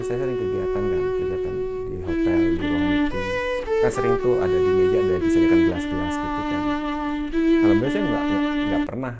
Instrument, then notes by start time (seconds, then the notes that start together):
viola
0.00 F#4
2.07 E4
2.61 D4
3.10 B4
3.66 A4
3.95 G4
4.19 F#4
5.20 E4
5.74 D4
7.32 E4
7.83 D4